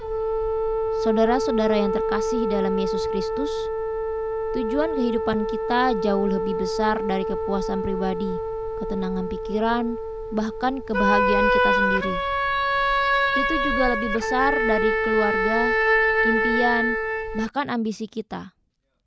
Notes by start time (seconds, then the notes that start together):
0.00 A4
10.93 B4
12.00 C#5
14.20 A4